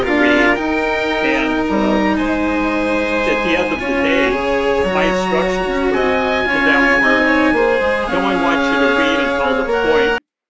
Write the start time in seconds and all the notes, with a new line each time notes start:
0.00 F4 A#4 F5
0.07 D4
0.54 D#4 G5
1.67 G3 A#5
2.17 G#3 C5 G#5
3.78 C#4 F4 C#5
4.06 F#4
4.31 C#3 G#4
4.83 F#3 F#4 A#5
5.68 C#4
5.93 C4 D#5 G#5
6.45 C#4 F4 C#5
7.02 C4 D#4 D#5
7.26 C#5
7.52 A#3 G#4 C5
7.80 G#3
8.06 C#4 C#5 F5
9.41 C4
9.66 A#3 A#4
9.72 F#5